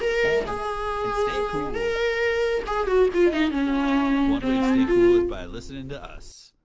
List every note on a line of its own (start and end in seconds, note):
0.00 0.44 A#4
0.46 1.74 G#4
1.74 2.62 A#4
2.66 2.87 G#4
2.87 3.09 F#4
3.13 3.32 F4
3.32 3.50 D#4
3.50 4.39 C#4
4.41 4.85 C4
4.87 5.31 F4